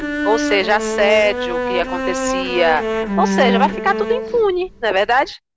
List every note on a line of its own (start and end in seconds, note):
0.00 0.60 D4
0.60 1.22 A3
1.22 1.84 B3
1.84 2.46 C4
2.46 2.77 B3
2.77 3.06 A3
3.06 3.68 G3
3.71 4.33 A3